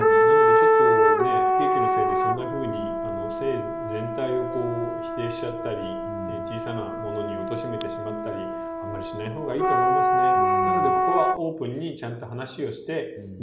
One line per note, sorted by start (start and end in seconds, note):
0.00 1.19 A4
1.19 2.37 F#4
2.37 9.57 E4
9.58 11.37 F#4